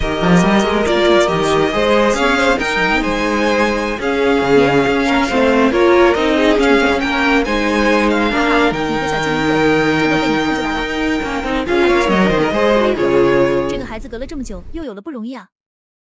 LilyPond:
<<
  \new Staff \with { instrumentName = "violin" } { \time 4/4 \tempo 4 = 139 dis''2 d''4 dis''4~ | dis''4 f''4 g''4 gis''4~ | gis''4~ gis''16 f''2~ f''8.~ | f''4~ f''16 cis''4 dis''4 f''8.~ |
f''16 g''4 gis''4. f''4~ f''16~ | f''16 g''2.~ g''8.~ | g''2. f''4 | dis''2 cis''2 | }
  \new Staff \with { instrumentName = "violin" } { \time 4/4 ais'1 | c''4 cis''8 c''8 ais'4 c''4~ | c''4~ c''16 gis'2~ gis'8 ais'16~ | ais'16 c''4 ais'4. gis'4~ gis'16~ |
gis'16 ais'4 c''2 ais'8.~ | ais'1~ | ais'2. gis'8 cis''8~ | cis''8 c''16 ais'16 c''4 gis'2 | }
  \new Staff \with { instrumentName = "viola" } { \time 4/4 g'2 f'4 g'4 | gis'2 dis'2~ | dis'4~ dis'16 cis'2~ cis'8.~ | cis'16 c'4 f'4 dis'4 cis'8 c'16 |
cis'4~ cis'16 dis'2 d'8.~ | d'16 dis'2.~ dis'8.~ | dis'2 cis'8 dis'8 f'4 | ais'4 gis'8 fis'8 f'2 | }
  \new Staff \with { instrumentName = "cello" } { \time 4/4 dis8 f8 g8 gis8 ais4 dis4 | gis4 cis'4 dis'4 gis4~ | gis4~ gis16 cis'4 cis4 cis'8.~ | cis'16 a4 ais4 c'4 cis'8.~ |
cis'16 ais4 gis2 ais8.~ | ais16 dis2.~ dis8.~ | dis4 dis'4 ais8 c'8 cis'8 ais8 | fis8 dis8 gis4 cis2 | }
>>